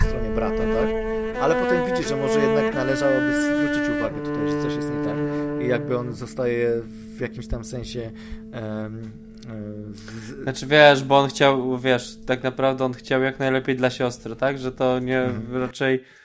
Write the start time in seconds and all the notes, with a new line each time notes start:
0.01 A3
1.34 B3
2.04 A3
2.72 D4
4.09 D3
6.12 A3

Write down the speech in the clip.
stronie brata, tak? Ale potem widzi, że może jednak należałoby zwrócić uwagę tutaj, że coś jest nie tak i jakby on zostaje w jakimś tam sensie um, z... Znaczy wiesz, bo on chciał, wiesz, tak naprawdę on chciał jak najlepiej dla siostry, tak? Że to nie mhm. raczej